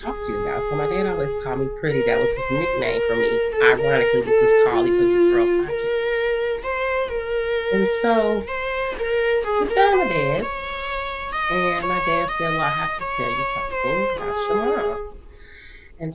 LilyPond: \new Staff \with { instrumentName = "viola" } { \time 4/4 \tempo 4 = 127 gis'1 | ais'4 c''4 ais'4. a'8 | ais'4 a'4 f'2 | ais'2 c''4 ais'4~ |
ais'2 c''4 ais'4 | gis'8 ais'8 c''4 cis''2 | dis''4 cis''4 dis''4. cis''8~ | cis''4 c''4 gis'2 | }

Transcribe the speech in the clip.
talk to you about. So my dad always called me Pretty. That was his nickname for me. Ironically, this is called the Ugly Girl Podcast. And so we sat on the bed, and my dad said, Well, I have to tell you something about your mom. And